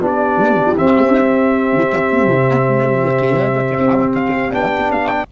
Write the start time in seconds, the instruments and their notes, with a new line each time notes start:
0.00 tuba B3, trombone D4, horn G4, trumpet D5
0.77 trombone C4, tuba C4, trumpet E5
2.26 tuba C3
3.78 tuba C4
4.14 trumpet F5
4.52 tuba B3, trombone D4, trumpet G5
4.91 trumpet F5
5.08 trumpet G5